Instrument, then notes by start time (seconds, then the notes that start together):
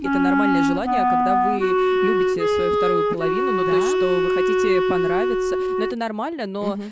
clarinet
0.00 C#4
0.83 B3
1.59 F#4
2.36 G#4
3.18 F#4